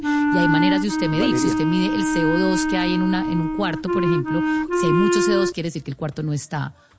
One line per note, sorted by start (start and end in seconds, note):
0.00 0.85 D4
0.85 3.81 D#4
3.84 4.21 F4
4.21 4.64 D#4
4.67 5.52 F4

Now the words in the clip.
Pero- y hay maneras de usted medir. Si usted mide el CO2 que hay en, una, en un cuarto, por ejemplo, si hay mucho CO2, quiere decir que el cuarto no está